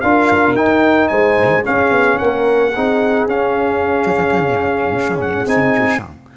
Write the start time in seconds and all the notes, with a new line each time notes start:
0.00 D4 F4 A#4 F5
0.55 D#4 G5
1.08 G#3 C5 G#5
1.62 C#4 G#4 F5
1.90 B3
2.17 A#3 A#4 F#5
2.73 C4 D#4 G#4
3.27 C#4 F5
5.20 F#5
5.46 C4 D#4 G#5